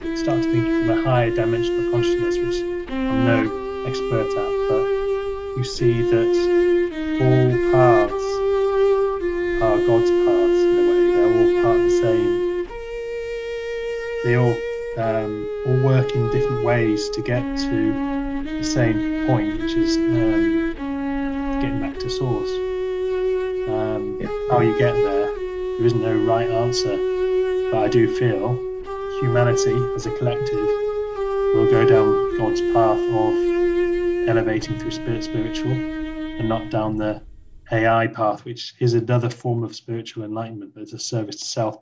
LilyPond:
\new Staff \with { instrumentName = "viola" } { \time 4/4 \tempo 4 = 52 e'4 f'4. c'8 g'4~ | g'4 f'4 dis'8 f'8 g'4 | f'2. ais'4~ | ais'4 gis'2 cis'4 |
dis'4 e'4 cis'4 fis'4~ | fis'4 gis'4 fis'2~ | fis'4 g'4 gis'4 g'4 | f'2 dis'2 | }